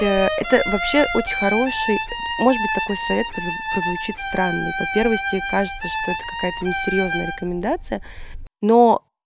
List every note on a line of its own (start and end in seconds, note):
0.00 0.41 D#5
0.43 1.26 F5
1.26 1.66 G5
1.66 2.07 A5
2.08 2.49 A#5
2.49 2.89 A5
2.89 3.30 A#5
3.32 4.15 A5
4.17 5.80 G5
5.80 6.21 A5
6.21 6.62 A#5
6.64 7.47 G5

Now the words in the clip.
Э, это вообще очень хороший... Может быть, такой совет прозвучит странный. По первости, кажется, что это какая-то несерьезная рекомендация, но